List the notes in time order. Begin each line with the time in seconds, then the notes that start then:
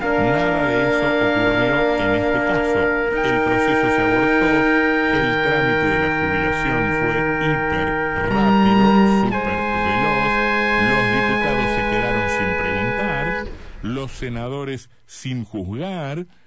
0.00 A#3 D4 A#4 F5
3.11 D#4 G5
5.19 D#3
8.29 G3 A#5
9.30 G#3 C5 G#5
11.40 B4